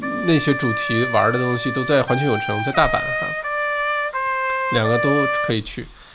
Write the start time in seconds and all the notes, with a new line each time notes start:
0.01 D5
2.07 G5
2.74 D#5
3.43 D5
4.13 C5
4.83 D5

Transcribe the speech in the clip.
那些主题玩的东西都在环球影城，在大阪哈，两个都可以去。